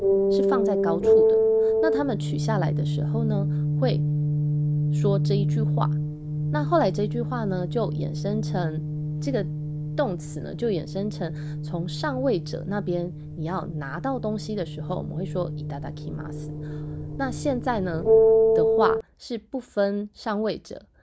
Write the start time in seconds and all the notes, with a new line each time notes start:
0.00 G3
1.02 A3
1.99 D3
18.04 A3